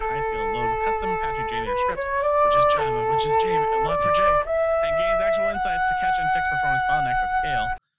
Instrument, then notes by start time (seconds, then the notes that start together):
flute
0.00 A4
1.65 B4
1.95 C#5
2.22 D5
2.78 A4
3.88 D5
4.45 E5
5.53 F#5